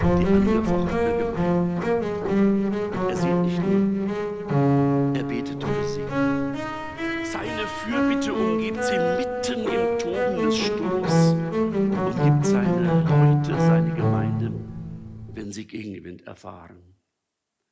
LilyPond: \new Staff \with { instrumentName = "double bass" } { \time 4/4 \tempo 4 = 133 f8 g8 a8 f8 ais4 f4 | ais8 gis8 g4 gis8 fis8 f4 | g4 gis4 cis2~ | cis8 gis4 cis'4 dis'4 e'8~ |
e'8 dis'4 cis'4 a4 b8~ | b4. ais4 b8 a8 gis8 | fis8 e4 a8 g8 fis8 d8 g8 | f8 e8 d4 e4 a,4 | }